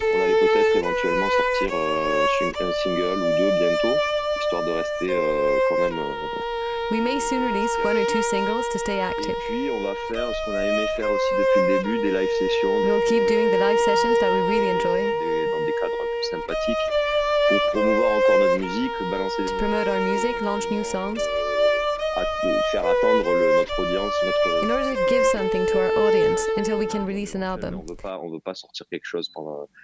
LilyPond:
\new Staff \with { instrumentName = "violin" } { \time 4/4 \tempo 4 = 71 a'4 b'4 cis''4 d''4~ | d''2 c''4 ais'4~ | ais'1 | dis''4 c''4 ais'2~ |
ais'2.~ ais'8 dis''8 | d''4 c''4 ais'2~ | ais'4 d''4 dis''4 b'8 c''8 | d''4. c''8 a'2 | }